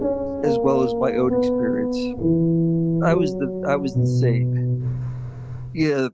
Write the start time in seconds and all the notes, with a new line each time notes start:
0.00 C#4
0.43 A#3
1.29 B3
2.20 E3
3.09 F#3
3.94 B2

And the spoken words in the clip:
as well as my own experience. I was the I was the same. Yeah,